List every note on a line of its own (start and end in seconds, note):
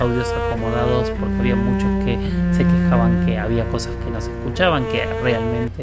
0.01 0.58 A#3
0.58 1.15 A3
1.16 2.28 G3
2.28 3.41 F3
3.41 4.54 A#2
4.54 5.68 A3